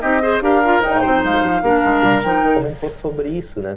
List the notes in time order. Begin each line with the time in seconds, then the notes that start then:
0.00 C4 D#4 G4 D#5
0.21 G#4 C5
0.40 D4 G4 A#4 F5
0.64 F4
0.80 D#4 G5
1.01 C4 C5
1.23 G#3 F5
1.42 F3
1.62 A#3 D4 A#4
1.84 G#3
2.03 G3
2.22 F3 D#4 G5
2.42 D#3